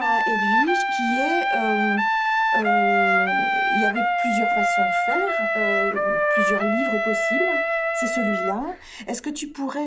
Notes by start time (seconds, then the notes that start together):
0.00 A5
0.67 G5
1.97 A5
2.64 F5
3.26 G5
3.95 F5
5.27 E5
5.95 D5
6.59 E5